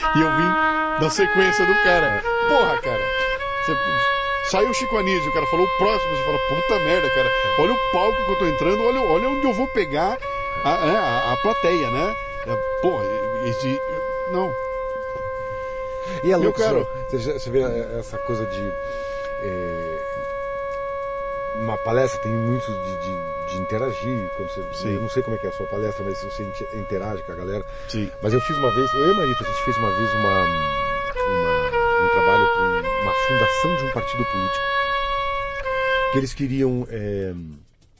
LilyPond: \new Staff \with { instrumentName = "oboe" } { \time 4/4 \tempo 4 = 53 dis'4 gis'4 ais'8 c''8 cis''4 | c''1~ | c''4 cis''2 c''4~ | c''1 |
cis''1~ | cis''1~ | cis''4 dis''4 cis''4. b'8 | ais'4 c''4 cis''4. c''8 | }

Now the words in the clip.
e eu vim na sequência do cara. Porra, cara. Você, saiu o Chico Anísio, o cara falou o próximo, você fala, puta merda, cara. Olha o palco que eu tô entrando, olha, olha onde eu vou pegar a, né, a, a plateia, né? É, Porra, esse. Não. E é louco, caro. Você, você vê é, essa coisa de. é, uma palestra tem muito de, de, de interagir. Quando você, Sim. eu não sei como é que é a sua palestra, mas você inte- interage com a galera. Sim. Mas eu fiz uma vez, eu e a Marita, a gente fez uma vez uma, uma, um trabalho para uma fundação de um partido político. Que eles queriam. é,